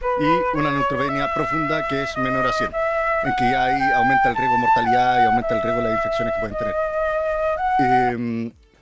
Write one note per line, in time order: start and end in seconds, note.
0.01 0.54 B4
0.54 1.08 C#5
1.08 2.14 E5
2.14 2.68 D#5
2.72 3.24 E5
3.24 3.78 F#5
3.78 4.32 G5
4.34 4.85 A5
4.85 5.39 F#5
5.41 6.49 E5
6.50 7.57 D#5
7.57 8.11 F#5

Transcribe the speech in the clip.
y una neutropenia profunda, que es menor a 100, en que ya ahí aumenta el riesgo de mortalidad y aumenta el riesgo de las infecciones que pueden tener. Em,